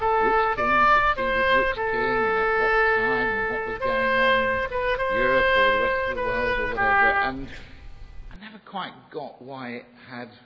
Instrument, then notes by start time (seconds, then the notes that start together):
oboe
0.00 A4
0.56 D5
1.16 C5
1.76 A4
3.80 C5
4.70 B4
4.98 C5
6.16 B4
6.75 G4